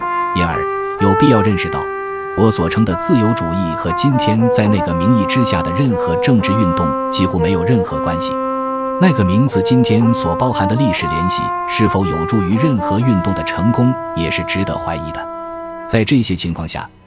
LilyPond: \new Staff \with { instrumentName = "trombone" } { \time 4/4 \tempo 4 = 120 f'4 g'4 a'4 g'4~ | g'4.~ g'16 e'2 f'16~ | f'16 d'8 b8 c'16 d'16 c'2 b16~ | b8. c'2 ais4 c'16~ |
c'2. ais4 | c'4 d'8 dis'8 f'2 | g'4 c'8 d'8 e'2~ | e'1 | }